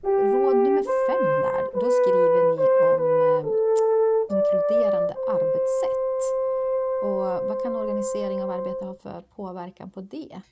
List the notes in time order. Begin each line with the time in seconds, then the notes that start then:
0.03 G4
0.85 C5
1.73 B4
2.57 C5
2.98 B4
3.43 A4
4.29 D5
5.15 C5